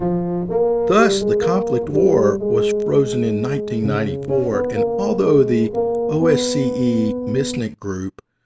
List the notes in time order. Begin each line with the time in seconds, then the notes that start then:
0.00 F3
0.49 A#3
0.96 G3
1.20 G#3
1.40 A#3
1.93 G3
2.39 G#3
3.83 C#3
4.28 C#4
4.53 B3
4.74 A#3
5.21 G#3
5.74 A#3
6.19 B3